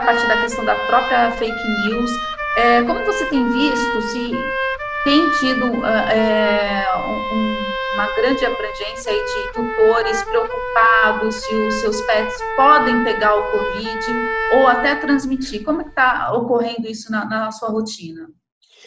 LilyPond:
\new Staff \with { instrumentName = "oboe" } { \time 4/4 \tempo 4 = 126 ais'4 c''2 f''4 | dis''4 d''4 c''4 ais'4~ | ais'4 c''4 d''2 | c''4 ais'4 c''2~ |
c''2. b'4 | a'4 g'8 a'8 b'2 | c''4 b'4 a'2 | b'4 a'2. | }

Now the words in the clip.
partir da questão da própria fake news, é, como você tem visto, se tem tido é, um, uma grande abrangência aí de tutores preocupados se os seus pets podem pegar o Covid ou até transmitir. Como é está ocorrendo isso na, na sua rotina?